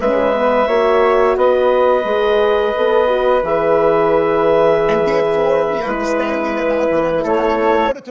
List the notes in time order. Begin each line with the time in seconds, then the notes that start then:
0.00 G#3 C#4 B4 E5
0.33 B3
0.67 A#3 F#4 C#5
1.36 B3 B4 D#5
2.04 G#3 G#4
2.76 B3 A4
3.07 F#4
3.43 E3 G#4 E5
5.84 G#3 E4 B4
6.89 E3
7.23 A3 A4 C#5